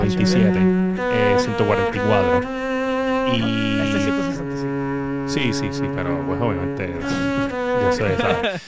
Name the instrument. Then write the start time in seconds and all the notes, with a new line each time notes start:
cello
0.00 F#3
0.97 B3
1.45 A#3
1.95 B3
2.43 C4
3.39 C#4
4.34 C#3
7.01 C#4
7.50 B3
8.00 A#3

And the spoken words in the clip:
27, eh, 144. Y... Este es 165. Sí, sí, sí, pero pues obviamente yo soy, ¿sabes?